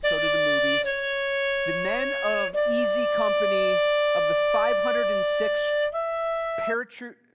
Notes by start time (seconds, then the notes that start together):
0.03 D5
0.85 C#5
2.54 D5
5.92 E5